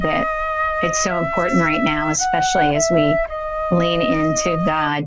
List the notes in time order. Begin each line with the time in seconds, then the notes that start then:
0.00 D#5
1.08 E5
2.18 F#5
2.73 E5
3.28 D#5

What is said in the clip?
that it's so important right now, especially as we lean into God